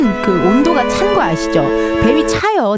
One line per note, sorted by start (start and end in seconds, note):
0.00 1.21 G#3
0.00 1.21 B3
0.00 1.20 B4
0.00 0.62 E5
0.64 1.22 D5
1.21 2.40 A3
1.21 2.40 E4
1.21 2.40 A4
1.21 2.40 C#5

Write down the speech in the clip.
그 온도가 찬 거 아시죠? 뱀이 차요.